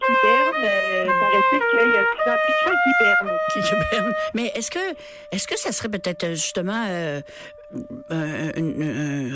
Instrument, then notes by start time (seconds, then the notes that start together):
trumpet
0.01 C5
0.52 D#5
1.07 C5
1.59 A#4
2.17 D#5
2.69 F5
3.25 D#5
4.32 D5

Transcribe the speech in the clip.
qui bernent, euh, paraît-il qu'il y a de plus en plus de gens qui bernent aussi. Qui-. Mais est-ce que est-ce que ça serait peut-être euh, justement euh, un, un-